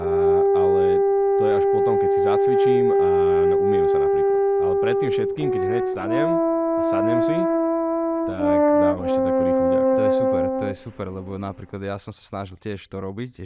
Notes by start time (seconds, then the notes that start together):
0.00 G4
5.39 F#4
5.98 E4
8.37 D4
8.97 C4